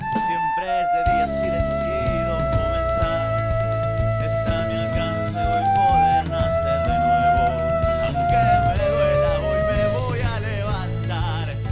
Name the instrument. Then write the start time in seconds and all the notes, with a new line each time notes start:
flute
0.00 A5
0.65 F5
1.26 E5
5.32 F5
5.60 G5
6.28 E5
6.87 F5
7.48 E5
8.12 F5
8.78 D5
9.39 D#5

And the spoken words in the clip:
Siempre es de día si decido comenzar. Está a mi alcance hoy poder nacer de nuevo. Aunque me duela, hoy me voy a levantar.